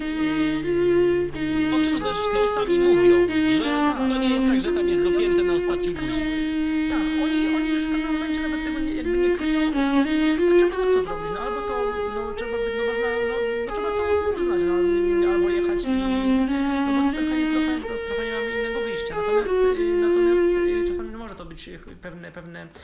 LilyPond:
\new Staff \with { instrumentName = "viola" } { \time 4/4 \tempo 4 = 91 dis'4 f'4 dis'4 gis'4 | f'4 dis'8 d'8 c'4 f'4~ | f'4 dis'2.~ | dis'4.~ dis'16 f'8 dis'8 cis'8 dis'8 f'16~ |
f'16 fis'8 gis'2 ais'4~ ais'16~ | ais'8. gis'4 f'2~ f'16 | c'4 cis'4 dis'4 ais'4~ | ais'4 gis'8 fis'8 f'2 | }